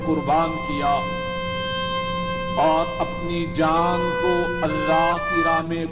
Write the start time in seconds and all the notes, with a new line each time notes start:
0.00 C5
3.74 B4
4.68 C5
5.15 D5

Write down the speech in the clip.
قربان کیا۔ اور اپنی جان کو اللہ کی راہ میں